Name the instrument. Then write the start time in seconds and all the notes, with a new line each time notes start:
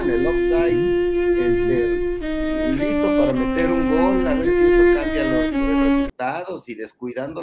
viola
0.00 F4
2.21 D#4
2.78 D4
3.34 C4
4.44 F4
4.99 D#4
5.52 C#4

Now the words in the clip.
En el offside. Este, listo para meter un gol, a ver si eso cambia los eh, resultados y descuidando